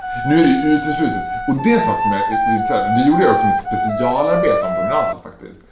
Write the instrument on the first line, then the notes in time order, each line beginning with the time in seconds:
flute
0.00 F#5
1.56 A5
2.31 G5
2.57 F#5
3.10 G5
3.64 F#5
3.88 E5
4.14 D5
4.62 E5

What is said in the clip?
Nu är det ju uteslutet. Och det är en sak som jag är intresserad av. Det gjorde jag också mitt specialarbete om på gymnasiet faktiskt.